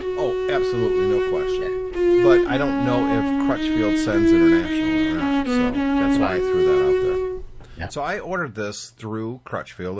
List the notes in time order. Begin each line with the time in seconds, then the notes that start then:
0.00 F#4
1.94 F4
2.46 C#4
3.55 D#4
4.12 E4
4.63 D#4
5.19 C#4
5.45 B3
5.73 C#4
6.29 F#4